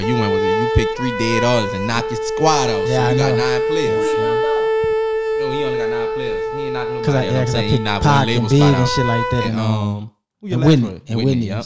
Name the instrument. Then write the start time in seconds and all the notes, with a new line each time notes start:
violin
0.01 A4
0.95 B4
1.93 A4
8.57 B4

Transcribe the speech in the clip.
You went with it. You picked three dead artists and knocked your squad out. Yeah, so I you got know. nine players. No, he only got nine players. He ain't knocking nobody. Cause I, out. yeah, I'm cause I saying he picked knocked Pac one label and Big spot and out. shit like that, and, um, who your and last Whitney- and Whitney and yup.